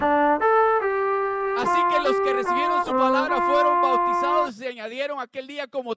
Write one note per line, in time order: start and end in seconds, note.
0.00 0.40 D4
0.40 0.81 A4
0.81 1.62 G4
1.64 2.04 F4
2.04 2.45 G4
2.45 2.86 F4
2.87 3.28 C4
3.28 4.50 F4